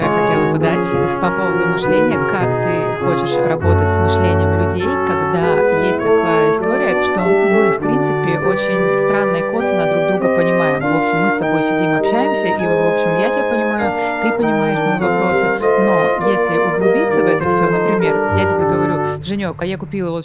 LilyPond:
<<
  \new Staff \with { instrumentName = "trumpet" } { \time 4/4 \tempo 4 = 100 cis''4 gis'4 ais'4 b'8 ais'8 | gis'2 fis'2 | a'4 b'4 cis''4 d''4 | e''4 d''2. |
g''4 dis''4 f''4 g''4 | ais''4 gis''2 f''4 | g''4 f''4 dis''4 d''4 | dis''8 d''8 c''4 ais'4 a'4 | }
  \new Staff \with { instrumentName = "horn" } { \time 4/4 f'8 fis'8 gis'8 f'8 fis'2~ | fis'4 f'4 cis'2 | fis'4. e'4. fis'4 | g'4 fis'4 b'2 |
d''4 c''4 ais'2~ | ais'4 c''2 ais'4~ | ais'4 a'8 ais'8 c''4 ais'4~ | ais'8 g'8 a'4. g'4 fis'8 | }
  \new Staff \with { instrumentName = "trombone" } { \time 4/4 gis4 cis'2 b8 cis'8 | dis'4 cis'8 b8 a2 | cis'4 b4 a4. d'8~ | d'8 cis'8 d'4 g'2~ |
g'2 f'4 dis'4~ | dis'2. d'4 | dis'8 d'8 c'4 f'2 | ais4 f'8 dis'8 d'2 | }
  \new Staff \with { instrumentName = "tuba" } { \time 4/4 cis8 dis8 f8 cis8 fis8 f8 dis8 cis8 | b,4 cis4 fis,2 | fis4 gis4 a4 fis8 b8 | g8 a8 d4 g2 |
b4 c'4 d'4 dis'4 | g4 gis2 ais4 | dis4 f8 g8 a4 ais4 | g8 dis8 f4 g8 g,8 d4 | }
>>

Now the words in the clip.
я хотела задать по поводу мышления. Как ты хочешь работать с мышлением людей, когда есть такая история, что мы, в принципе, очень странно и косвенно друг друга понимаем. В общем, мы с тобой сидим, общаемся, и, в общем, я тебя понимаю, ты понимаешь мои вопросы, но если углубиться углубиться в это все, например, я тебе говорю, Женек, а я купила вот